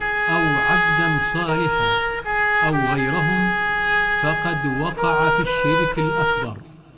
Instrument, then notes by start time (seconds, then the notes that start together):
oboe
0.00 G#4
1.47 A#4
2.24 G#4
2.72 G4
2.97 G#4
4.97 A#4
5.45 B4
5.96 A#4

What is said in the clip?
أو عبدا صالحا أو غيرهم فقد وقع في الشرك الأكبر